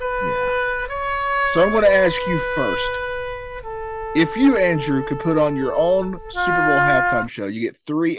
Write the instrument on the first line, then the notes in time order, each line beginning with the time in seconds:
oboe
0.00 B4
0.88 C#5
1.82 B4
3.63 A4
6.33 F4